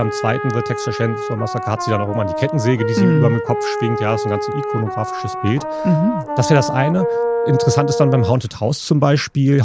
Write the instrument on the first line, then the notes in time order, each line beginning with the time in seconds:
trombone
0.00 G#4
1.38 F#4
1.76 F4
2.06 D#4
2.78 A#4
3.46 G#4
4.86 F#4
5.59 D#4
6.25 D4
6.96 A#3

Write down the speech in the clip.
Am zweiten The Texas Chainsaw Massacre hat sie dann auch irgendwann die Kettensäge, die sie mhm. über dem Kopf schwingt. Ja, das ist ein ganz ikonografisches Bild. Mhm. Das wäre das eine. Interessant ist dann beim Haunted House zum Beispiel.